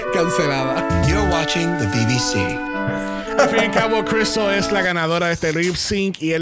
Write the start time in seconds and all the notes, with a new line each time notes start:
0.00 B3 F#4 B4 D5
0.53 C#4 E4 A4 E5
1.08 D4 F#5
1.89 C#4
2.12 B3 B4
2.71 G3 E5
3.24 A3 C#4 A4
3.52 G3
3.78 A3 D4
4.05 B4
4.30 A2 C#4 A4
4.59 E4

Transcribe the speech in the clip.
Cancelada. You're watching the BBC. Al fin y al cabo, Crystal es la ganadora de este lip sync y es